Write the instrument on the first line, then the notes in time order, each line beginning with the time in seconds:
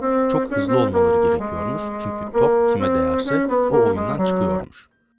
bassoon
0.00 C4
0.50 C#4
0.67 C4
0.92 A#3
1.38 G#3
2.32 A#3
2.78 C4
3.25 C#4
3.48 B3
3.71 A#3
3.95 G#3
4.17 F#3